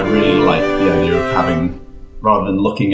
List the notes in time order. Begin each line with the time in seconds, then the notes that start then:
0.00 D3 F4 D5
0.07 A3
0.57 B3 D4 G4
1.11 C4 E5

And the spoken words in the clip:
really like the idea of having, rather than looking